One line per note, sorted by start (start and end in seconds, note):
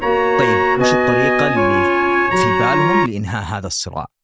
0.00 0.76 A#3
0.00 1.52 F#4
0.00 0.77 C#5
0.00 0.77 A#5
0.76 1.52 B3
0.76 1.56 D#5
0.76 2.30 G#5
1.52 2.29 C#4
1.52 2.29 F4
1.52 3.06 C#5
2.30 3.06 F#3
2.30 2.69 F#4
2.30 3.06 A#5
2.69 3.06 F4